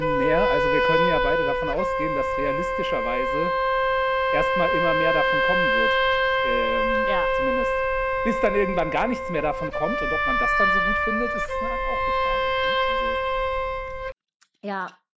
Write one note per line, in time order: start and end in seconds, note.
0.00 1.76 B4
1.77 9.71 C5
9.71 11.48 D5
11.48 14.12 C5